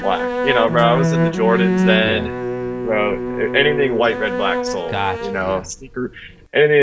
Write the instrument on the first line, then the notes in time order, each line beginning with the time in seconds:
cello
0.00 B3
0.68 E3
1.33 F#3
2.04 B2
4.09 B3
4.77 A#3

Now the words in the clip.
black you know bro i was in the jordans then yeah. bro anything white red black sold gotcha, you know yeah. sneaker anything